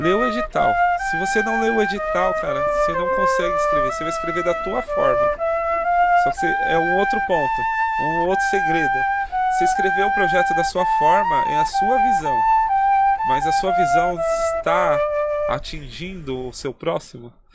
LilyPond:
\new Staff \with { instrumentName = "flute" } { \time 4/4 \tempo 4 = 123 dis''4 f''4 g''2 | dis''4 d''4 c''4 d''4 | e''2 d''4 e''4 | f''4 g''2 a''4~ |
a''4 g''2 fis''4 | g''2 a''4 ais''8 a''8 | g''4 a''4 g''4 a''8 g''8 | f''4 e''4 d''2 | }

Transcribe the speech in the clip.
Lê o edital. Se você não lê o edital, cara, você não consegue escrever. Você vai escrever da tua forma. Só que você, é um outro ponto. Um outro segredo. Você escrever o projeto da sua forma é a sua visão. Mas a sua visão está atingindo o seu próximo.